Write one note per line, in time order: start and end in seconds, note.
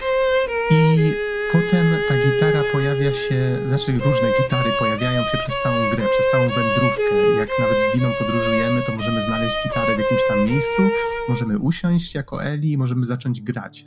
0.00 0.47 C5
0.47 0.96 A#4
0.96 3.96 G#4
3.99 4.49 C5
4.50 4.98 C#5
4.98 5.48 D#5
5.48 5.98 C#5
6.00 6.48 C5
6.48 6.96 C#5
6.96 7.46 G#4
7.47 7.97 C5
7.98 8.98 C#5
8.99 9.72 D#5
9.72 9.97 C#5
9.97 10.47 C5
10.48 11.48 A#4